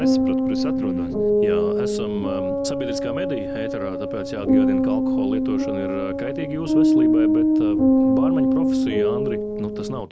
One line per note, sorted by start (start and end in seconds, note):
0.00 1.11 C4
1.12 2.21 G#3
2.21 4.43 C#4
4.46 5.57 C4
5.57 6.65 C#4
6.65 7.76 D#4
7.78 8.89 C4
8.89 10.00 G#3